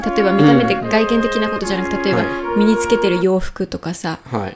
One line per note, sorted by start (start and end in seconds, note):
0.00 0.80 C#4
0.00 0.42 F4
0.00 0.81 C#5
0.00 0.82 F5
0.42 0.83 F#4
0.80 1.61 G#3
0.80 1.59 G#4
0.80 1.61 C5
0.80 1.61 D#5
1.59 2.44 C#4
1.59 3.22 F4
1.59 2.43 G#4
1.59 3.23 C#5
2.43 3.24 A#3
2.43 3.24 A#4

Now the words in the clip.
例えば見た目って外見的なことじゃなくて例えばはい。身につけてる洋服とかさ、はい。